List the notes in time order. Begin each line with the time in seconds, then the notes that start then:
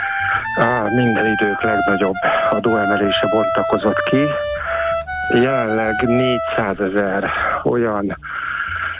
0.00 G5
0.42 A5
0.84 G5
1.60 F5
1.99 E5
2.13 F5
2.20 E5
2.64 F5
3.02 E5
3.80 D5
4.64 E5
5.05 F#5
5.45 E5
5.66 F#5
5.75 G5
5.84 F#5
6.04 E5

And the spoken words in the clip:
a minden idők legnagyobb adóemelése bontakozott ki. Jelenleg 400 ezer olyan